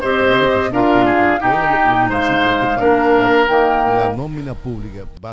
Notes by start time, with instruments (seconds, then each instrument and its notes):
0.00 bassoon C4, clarinet G4, oboe C5, flute D#5
0.70 bassoon D4, clarinet F4, oboe A#4, flute F5
1.05 oboe G#4
1.39 clarinet D#4, bassoon D#4, oboe G4, flute G5
2.09 bassoon G#3, oboe C5, flute F5
2.79 bassoon A#3, clarinet D4, oboe A#4
3.46 bassoon D#3, clarinet A#3, flute G5